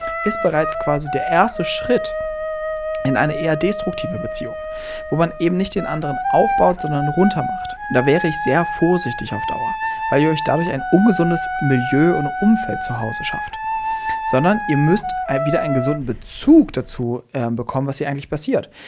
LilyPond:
\new Staff \with { instrumentName = "flute" } { \time 4/4 \tempo 4 = 120 e''4 dis''8 e''8 fis''4 dis''4~ | dis''1~ | dis''2.~ dis''8 e''8 | fis''8 g''4 fis''2 gis''8~ |
gis''2~ gis''8 a''4.~ | a''4. fis''2~ fis''8~ | fis''2 gis''4 a''4~ | a''4 gis''4 fis''8 e''4. | }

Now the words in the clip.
ist bereits quasi der erste Schritt in eine eher destruktive Beziehung, wo man eben nicht den anderen aufbaut, sondern runtermacht. Und da wäre ich sehr vorsichtig auf Dauer, weil ihr euch dadurch ein ungesundes Milieu und Umfeld zu Hause schafft. Sondern ihr müsst wieder einen gesunden Bezug dazu äh, bekommen, was hier eigentlich passiert.